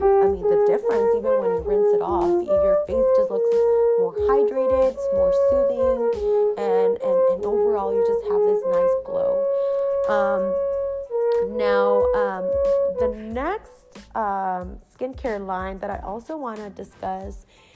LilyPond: \new Staff \with { instrumentName = "horn" } { \time 4/4 \tempo 4 = 146 g'4 gis'4 ais'4 c''8 ais'8 | gis'4 f'4 d''4 c''4 | ais'2 gis'4 c''4 | cis''2 c''8 ais'8 gis'4 |
ais'4 c''4 gis'4 ais'4 | gis'4 c''4 cis''2~ | cis''2. ais'4 | b'2 cis''4. b'8 | }